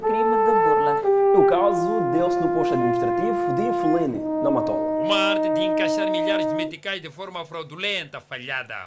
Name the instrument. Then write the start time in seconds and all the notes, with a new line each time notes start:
horn
0.01 A4
1.03 G4
1.52 F4
4.15 D#4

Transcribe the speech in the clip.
crime de burla. O caso deu-se no posto administrativo de Infulene, na Matola. Uma arte de encaixar milhares de meticais de forma fraudulenta, falhada.